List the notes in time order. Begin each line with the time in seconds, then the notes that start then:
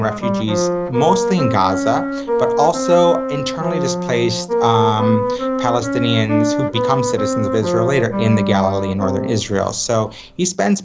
0.00 G#3
0.20 G3
0.46 F3
0.92 A#3
1.36 C4
1.57 C#4
2.26 A#3
2.71 C4
3.59 F3
4.47 A#3
4.96 B3
5.37 C4
5.80 C#4
6.27 D4
6.72 B3
7.15 C4
7.61 F3
8.10 G3
8.96 C3